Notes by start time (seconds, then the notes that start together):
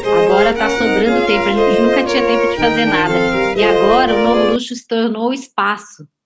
0.00 G#3 G#4 C5 D#5
0.29 F5
0.51 A#3 C#4 A#4 F#5
0.79 C4 D#4
1.04 C#4 F4 G#4 F5
1.28 A#4
1.53 A3 C5 D#5
2.05 A#3 A#4 C#5
2.55 D#3 D#4 G5
2.82 D4
3.05 F3 C4 A4 F5
3.31 G3 A#4
3.55 A3 F4 C5 D#5
4.07 A#3 A#4 D5
4.31 B3 G#4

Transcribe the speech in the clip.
Agora está sobrando tempo. A gente nunca tinha tempo de fazer nada. E agora o novo luxo se tornou o espaço,